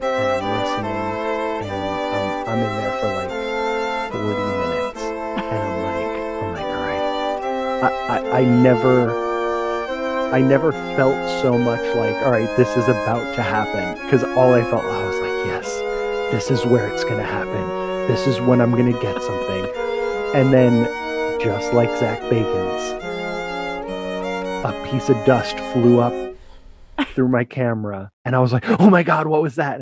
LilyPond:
<<
  \new Staff \with { instrumentName = "violin" } { \time 4/4 \tempo 4 = 73 e''8 d''8 c''4 d''4 e''4 | f''4 e''4 c''2 | d''4 e''4 f''4 g''4~ | g''4 f''4 g''4 gis''4 |
f''8 fis''8 gis''4 fis''4 f''4 | fis''4 cis''2 dis''4 | f''4 fis''4 f''4 dis''4 | f''4 dis''8 f''16 fis''16 dis''2 | }
  \new Staff \with { instrumentName = "flute" } { \time 4/4 g'4 a'4 g'2 | a'4 b'4 a'2 | g'2 a'4 d''4 | c''8 ais'8 gis'4 ais'4 c''4 |
gis'4 cis''2 b'4~ | b'4 ais'2 b'4~ | b'4 ais'4. gis'8 fis'4 | gis'4 ais'4 gis'4. fis'8 | }
  \new Staff \with { instrumentName = "horn" } { \time 4/4 c'8 d'8 e'4 d'4 c'4~ | c'4 b4 e'2 | d'4 c'4. f'4. | e'4 c'4 cis'4 dis'4 |
cis'8 dis'8 f'4 fis'4 gis'4 | fis'1 | gis'4 d'8 dis'8 d'4 ais4 | gis8 cis'2~ cis'8 c'4 | }
  \new Staff \with { instrumentName = "bassoon" } { \time 4/4 c'8 b8 a4 b4 c'4 | a4 gis4 a2 | b4 c'4 a4 ais4 | c'4 f4 ais4 gis4 |
cis4 cis'8 c'8 ais4 gis4 | dis8 e8 fis2 b4 | ais8 gis8 ais2 dis4 | f4 fis4 gis2 | }
>>